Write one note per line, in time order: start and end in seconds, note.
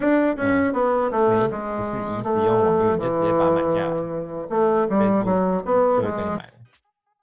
0.00 0.36 D4
0.36 0.73 C#4
0.73 1.10 B3
1.11 1.48 A3
1.50 2.23 G#3
2.23 2.98 A3
2.98 4.48 E3
4.49 4.87 A3
4.89 5.24 G3
5.24 5.62 F#3
5.65 6.02 B3
6.02 6.39 G#3